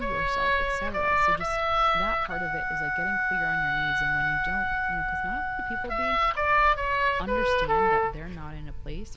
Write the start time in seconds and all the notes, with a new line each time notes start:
0.00 C#5
0.93 D5
1.39 E5
2.29 F#5
5.89 E5
6.35 D5
6.76 C#5
7.27 B4
7.67 A4